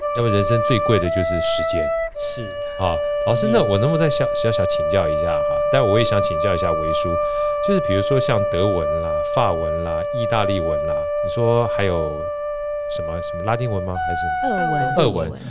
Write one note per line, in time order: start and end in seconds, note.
0.00 1.02 D5
1.02 2.09 E5
2.14 13.92 D5
13.92 14.98 F#5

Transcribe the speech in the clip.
要么人生最贵的就是时间。是啊，老师，那我能不能再小小小请教一下哈？但我也想请教一下维叔，就是比如说像德文啦、法文啦、意大利文啦，你说还有什么什么拉丁文吗？还是什么？俄文。俄文。